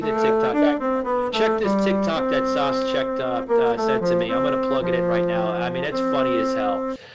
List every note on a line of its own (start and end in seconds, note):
0.01 0.52 A3
0.52 0.79 D4
0.79 1.04 C4
1.04 1.31 B3
1.33 1.59 A3
1.63 2.13 G3
2.13 3.47 C4
3.48 3.75 A#3
3.76 4.00 A3
4.00 4.27 F3
4.27 4.81 C4
4.81 5.88 F3
5.90 6.96 C4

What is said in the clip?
the TikTok. Check this TikTok that Sauce checked up uh, sent to me. I'm gonna plug it in right now. I mean, it's funny as hell.